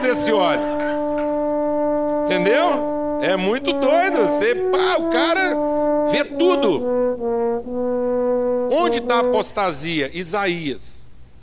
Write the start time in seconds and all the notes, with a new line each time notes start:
0.00 D4
3.59 C#4
4.02 D4
4.48 F#4
4.93 E4
5.36 D4
6.28 C#4
6.75 B3
7.17 A#3
7.64 B3
8.79 A#3
9.01 B3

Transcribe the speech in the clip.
desse óleo. Entendeu? É muito doido. Você, pá, o cara vê tudo. Onde está a apostasia? Isaías.